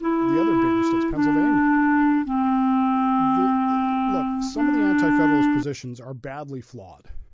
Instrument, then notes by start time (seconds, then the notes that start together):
clarinet
0.00 E4
1.13 D4
2.24 C4
4.54 D4